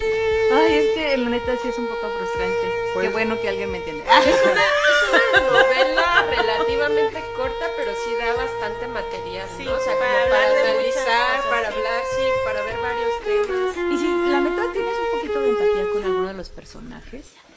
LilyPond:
\new Staff \with { instrumentName = "violin" } { \time 4/4 \tempo 4 = 118 a'2 ais'2~ | ais'1 | c''4 d''4 c''2 | ais'4. a'8 ais'2~ |
ais'2. c''4~ | c''2 cis''4 c''4~ | c''4 ais'4 gis'8 fis'8 f'4~ | f'4 ais'4 gis'4. fis'8 | }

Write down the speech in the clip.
Ay, es que la neta sí es un poco frustrante. Pues- Qué bueno que alguien me entiende. Es una, es una novela relativamente corta, pero sí da bastante material, Sí, ¿no? O sea, para como para de analizar, cosas, para sí. hablar, sí, para ver varios temas. Y si la neta tienes un poquito de empatía con alguno de los personajes,